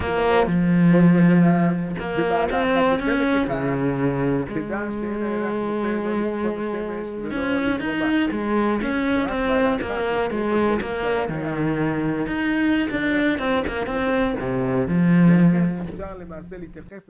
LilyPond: \new Staff \with { instrumentName = "cello" } { \time 4/4 \tempo 4 = 121 ais4 f2. | ais4 c'4 cis'4 cis4~ | cis4 gis2.~ | gis2~ gis8. cis'4 dis'16~ |
dis'8. gis4 cis'4 c'4 ais16~ | ais8. gis4 ais4 dis4~ dis16~ | dis8. dis'4~ dis'16 d'4 c'8 ais8 | c'4 c4 f2 | }